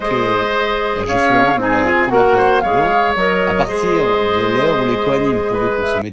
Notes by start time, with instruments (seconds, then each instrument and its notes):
0.00 bassoon G#3, clarinet G#4, oboe C5, flute D#5
1.07 bassoon C#4, oboe C#5, flute F5
1.56 bassoon C4, clarinet D#4, oboe G#4, flute G#5
1.84 clarinet F4
2.08 bassoon A#3, clarinet F#4, oboe A#4, flute F#5
2.37 oboe C5
2.60 bassoon G#3, clarinet G#4, oboe C#5, flute F5
3.15 bassoon F#3, clarinet A#4, flute D#5
3.67 bassoon G#3, clarinet G#4, oboe C5
5.53 oboe B4
5.80 flute E5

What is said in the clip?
que euh, je suis vraiment dans la première phase du tableau. À partir de l'heure où les Kohanim pouvaient consommer